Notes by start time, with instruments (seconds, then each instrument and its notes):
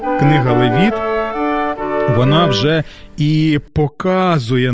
0.00 bassoon B3, clarinet D4, oboe B4, flute G5
0.19 bassoon C#4, clarinet E4
0.44 bassoon D4, clarinet F#4, oboe A4, flute F#5
0.68 clarinet G4, oboe B4
0.87 bassoon A3, clarinet A4, oboe C#5, flute E5
1.32 bassoon D4, oboe D5, flute F#5
1.76 bassoon D3, clarinet F#4, oboe A4, flute D5
2.20 bassoon G3, clarinet G4, oboe B4